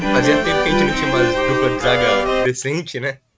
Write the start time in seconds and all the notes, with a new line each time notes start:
0.00 G3 D4 B4 G5
0.21 A3 C5
0.43 B3 G4 D5
0.67 G3 F4 B4
0.89 C4 D#4 C5
1.12 D4 F4
1.33 D#4 G4
1.79 B3 G#4 D5 F5
2.05 G4
2.25 C4 C5 D#5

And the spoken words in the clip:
Fazia tempo que a gente não tinha uma dupla de zaga decente, né?